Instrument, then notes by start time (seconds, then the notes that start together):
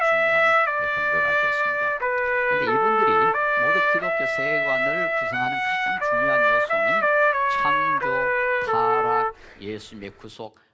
trumpet
0.00 E5
0.66 D5
2.01 B4
2.66 A4
3.33 D5
4.02 E5
5.32 F#5
6.00 D5
6.68 E5
7.01 D5
7.32 C#5
8.01 B4
8.67 A4